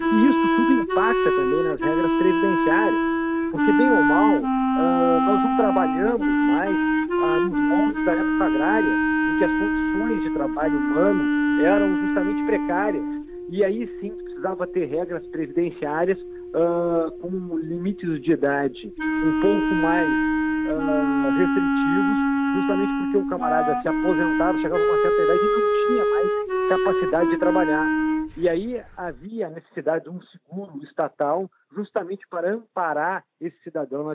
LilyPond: \new Staff \with { instrumentName = "clarinet" } { \time 4/4 \tempo 4 = 68 e'4 fis'4 e'2 | d'4 c'2 d'8 dis'8 | f'8 d'8 dis'2. | d'2. f'4~ |
f'1~ | f'4. dis'2 cis'8~ | cis'2~ cis'8 b8 dis'4 | gis'2 fis'8. e'16 dis'4 | }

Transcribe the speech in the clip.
E isso tudo impacta também nas regras previdenciárias, porque, bem ou mal, uh, nós não trabalhamos mais nos moldes da época agrária, em que as condições de trabalho humano eram justamente precárias. E aí sim precisava ter regras previdenciárias uh, com limites de idade um pouco mais uh, restritivos, justamente porque o camarada se aposentava, chegava a uma certa idade e não tinha mais capacidade de trabalhar. E aí havia a necessidade de um seguro estatal justamente para amparar esse cidadão na